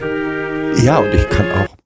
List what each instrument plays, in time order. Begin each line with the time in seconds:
0.00 tuba D#3, cello D#4, trumpet G4, clarinet A#4
0.85 tuba G#3, trumpet G#4, clarinet C5
1.28 tuba F3, cello F4, clarinet C#5